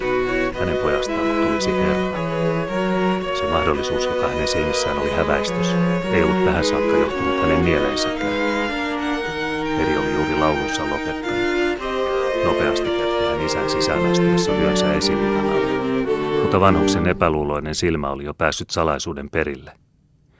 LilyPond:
<<
  \new Staff \with { instrumentName = "violin" } { \time 4/4 \tempo 4 = 112 b'8 cis''8 dis''4 e''4 dis''4 | cis''2. dis''4~ | dis''2~ dis''16 cis''4.~ cis''16~ | cis''16 b'4 cis''4 dis''4 f''8.~ |
f''8. fis''4~ fis''16 g''2~ | g''4 f''4 dis''2 | d''4 c''2 d''4 | ais'2 a'4 g'4 | }
  \new Staff \with { instrumentName = "violin" } { \time 4/4 fis'4 b'2.~ | b'4 ais'4 cis''4 b'4~ | b'2.~ b'16 ais'8.~ | ais'16 gis'4 fis'2 b'8.~ |
b'16 ais'2.~ ais'8.~ | ais'2 c''2 | ais'2 a'2 | g'2 fis'4 d'4 | }
  \new Staff \with { instrumentName = "viola" } { \time 4/4 dis'8 e'8 fis'4 e'4 fis'4 | gis'4 fis'2.~ | fis'4~ fis'16 gis'2 fis'8.~ | fis'16 dis'8 e'8 cis'4 dis'4.~ dis'16~ |
dis'16 d'4 dis'2~ dis'8.~ | dis'4 f'4 g'4 f'4~ | f'4 g'4 f'4 d'4~ | d'4 dis'8 c'8 a8 ais16 c'16 ais4 | }
  \new Staff \with { instrumentName = "cello" } { \time 4/4 b,4 b8 ais8 gis4 fis4 | e4 fis4 ais4 b4~ | b16 ais4 gis4 f4 fis8.~ | fis16 gis4 ais4 b8 ais8 gis8.~ |
gis16 ais4 dis2~ dis8. | dis'4 d'4 c'8 ais8 a4 | ais4 dis4 f4 fis4 | g4 c4 d4 g,4 | }
>>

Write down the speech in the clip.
Hänen pojastaanko tulisi herra. Se mahdollisuus, joka hänen silmissään oli häväistys, ei ollut tähän saakka johtunut hänen mieleensäkään. Meri oli juuri laulunsa lopettanut. Nopeasti kätki hän isän sisään astuessa vyönsä esiliinan alle mutta vanhuksen epäluuloinen silmä oli jo päässyt salaisuuden perille.